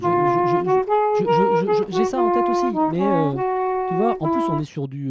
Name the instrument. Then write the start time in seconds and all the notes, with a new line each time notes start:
saxophone
0.01 F4
0.63 F#4
0.86 G#4
1.24 A#4
1.63 G#4
1.90 F#4
2.12 F4
2.71 D#4
2.95 C#4
3.33 F#4
4.18 E4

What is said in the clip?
Je- je- je- je- je- je- je- je- J'ai ça en tête aussi, mais euh, tu vois, en plus, on est sur du.